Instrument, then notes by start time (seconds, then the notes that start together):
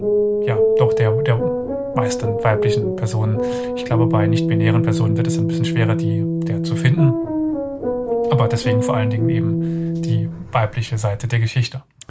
tuba
0.00 G#3
0.53 A3
1.38 B3
1.67 C#4
1.94 B3
2.23 A#3
2.52 G#3
2.82 F#3
3.34 B3
3.90 E3
6.96 E4
7.24 D#4
7.52 C#4
7.82 B3
8.06 A#3
8.63 B3
9.17 E3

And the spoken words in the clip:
ja doch der der meistern weiblichen Personen. Ich glaube, bei nicht-binären Personen wird es ein bisschen schwerer, die der zu finden. Aber deswegen vor allen Dingen eben die weibliche Seite der Geschichte.